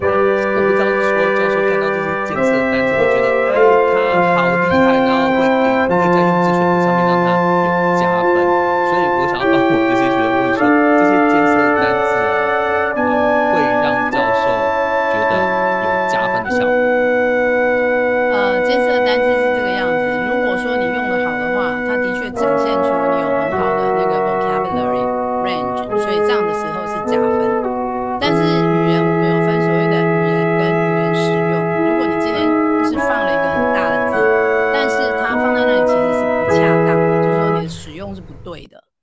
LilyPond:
<<
  \new Staff \with { instrumentName = "trumpet" } { \time 4/4 \tempo 4 = 51 d''2 e''4 f''4 | g''4 a''2. | g''4 f''4 fis''4 gis''4 | a''2 fis''2~ |
fis''2. e''4~ | e''4 dis''2. | e''1 | gis''4 fis''4. e''4. | }
  \new Staff \with { instrumentName = "horn" } { \time 4/4 b'2 c''2~ | c''1 | cis''4 d''2. | cis''2 b'2~ |
b'2. cis''4 | ais'4 b'2.~ | b'1 | cis''2 b'2 | }
  \new Staff \with { instrumentName = "trombone" } { \time 4/4 g'2. f'4~ | f'8 e'8 f'2. | g'4 a'2 d'4 | e'2 dis'2~ |
dis'2. cis'4 | fis'2 gis'4 a'8 fis'8 | gis'1 | e'2 dis'4 gis'4 | }
  \new Staff \with { instrumentName = "tuba" } { \time 4/4 g2 c'8 ais8 a8 f8 | c'4 f2 f'4 | e'4 d'4 cis'4 b4 | cis'4 fis4 b2~ |
b2. ais4 | fis4 b4 gis4 b4 | e2. e'8 dis'8 | cis'8 b8 a4 b4 e4 | }
>>